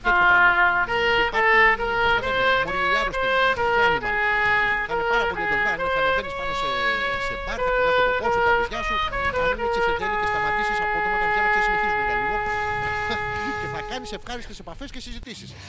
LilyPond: \new Staff \with { instrumentName = "oboe" } { \time 4/4 \tempo 4 = 135 f'2 ais'4 a'4 | ais'4 c''4 cis''4 c''4 | ais'4 gis'2 ais'4 | gis'4 c''4 cis''2~ |
cis''4 b'4. ais'4 dis''8~ | dis''8 cis''8 b'8 ais'4 gis'4.~ | gis'1~ | gis'1 | }